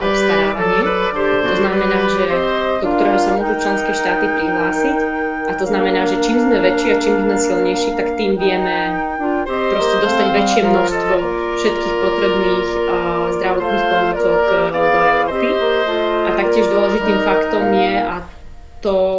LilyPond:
<<
  \new Staff \with { instrumentName = "flute" } { \time 4/4 \tempo 4 = 106 d''1 | dis''4 f''4 g''2~ | g''2 f''2~ | f''2~ f''8. g''4~ g''16~ |
g''8. dis''4 f''4. dis''8 d''16~ | d''1 | f''4 d''4 f''4 dis''4~ | dis''4 d''4 dis''4 f''4 | }
  \new Staff \with { instrumentName = "oboe" } { \time 4/4 b'4 a'8 b'8 c''4 b'4 | c''4 ais'2.~ | ais'1~ | ais'1~ |
ais'8. c''2 ais'8 a'8 ais'16~ | ais'1 | c''4 ais'4 d''4 c''4~ | c''4 ais'2. | }
  \new Staff \with { instrumentName = "clarinet" } { \time 4/4 g'4 a'4 g'8 fis'8 g'4~ | g'4 f'4 dis'2~ | dis'2 d'2~ | d'2~ d'8. dis'4~ dis'16~ |
dis'16 f'8 g'4 c'4 f'4~ f'16~ | f'1~ | f'4. g'8 gis'4 g'4 | f'2 dis'2 | }
  \new Staff \with { instrumentName = "bassoon" } { \time 4/4 g4 fis4 d4 g4 | c'4 d'4 dis'2 | dis2 ais2~ | ais2~ ais8. dis'4~ dis'16~ |
dis'16 d'8 c'8 ais8 a8 g8 f4 ais16~ | ais1 | a4 ais4 b4 c'8 ais8 | a4 ais8 gis8 g8 dis8 ais,4 | }
>>